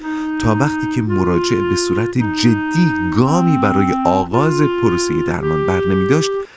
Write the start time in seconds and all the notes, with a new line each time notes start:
0.00 D#4
1.06 F4
2.17 D#4
3.21 C4
4.30 F4
5.39 G4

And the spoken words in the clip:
تا وقتی که مراجع به صورت جدی گامی برای آغاز پروسه درمان بر نمی داشت